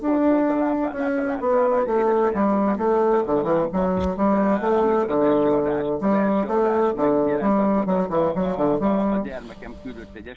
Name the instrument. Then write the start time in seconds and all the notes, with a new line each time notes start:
bassoon
0.00 D4
0.91 C#4
1.40 B3
1.86 A3
2.33 G3
2.77 A3
3.26 D3
3.43 E3
3.72 F#3
4.16 G3
4.60 A3
5.07 D3
6.00 G3
6.47 A3
6.96 D3
7.40 G3
7.85 F#3
8.09 E3
8.35 F#3
8.57 D3
8.79 G3